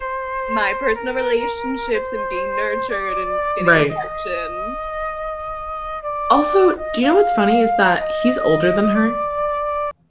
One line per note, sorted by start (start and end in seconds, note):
0.00 0.95 C5
0.95 1.91 A#4
1.93 2.89 C5
2.89 3.86 D5
3.88 6.02 D#5
6.02 6.75 D5
6.76 7.00 D#5
7.01 7.98 F5
7.98 8.94 D#5
8.94 9.91 D5